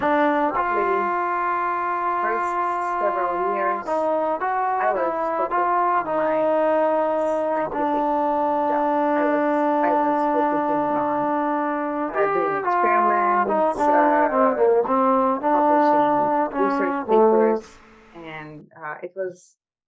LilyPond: \new Staff \with { instrumentName = "trombone" } { \time 4/4 \tempo 4 = 109 d'4 f'2.~ | f'2. dis'4 | fis'4 e'4 f'4 dis'4~ | dis'2 d'2~ |
d'1~ | d'2 g'4 f'4~ | f'8 dis'8 d'4 c'8 ais8 c'4 | d'2 cis'4 a4 | }